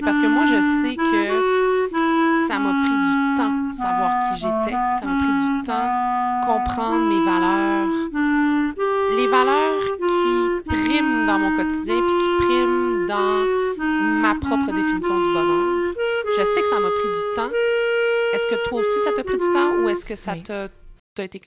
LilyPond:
\new Staff \with { instrumentName = "clarinet" } { \time 4/4 \tempo 4 = 96 d'4. e'8 fis'4 e'4 | cis'2 b4 a8 b8 | cis'4 b2 e'4~ | e'4 d'4 g'2 |
f'4 dis'2 f'4~ | f'4 fis'4 dis'4 cis'8 dis'8 | f'4. ais'8 gis'2 | ais'2 gis'8. fis'16 f'4 | }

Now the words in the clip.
Parce que moi, je sais que ça m'a pris du temps savoir qui j'étais. Ça m'a pris du temps comprendre mes valeurs. Les valeurs qui priment dans mon quotidien puis qui priment dans ma propre définition du bonheur. Puis je sais que ça m'a pris du temps. Est-ce que toi aussi, ça t'a pris du temps ou est-ce que ça Oui. t'a t'a été...